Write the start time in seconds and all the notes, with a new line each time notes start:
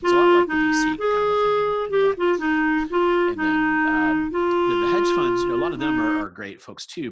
0.02 F4
0.47 D#4
0.97 G#4
1.89 G4
2.17 F4
2.37 D#4
2.90 F4
3.34 D#4
4.30 F4
5.76 D#4